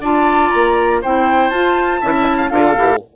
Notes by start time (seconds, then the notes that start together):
0.00 D4 F4 D5 A5
0.50 A#3 A#5
1.01 C4 E4 C5 G5
1.49 F4 A5
2.00 C#4 E4 E5
2.37 F5
2.49 D4 F4 A4 F5
2.76 E4 G4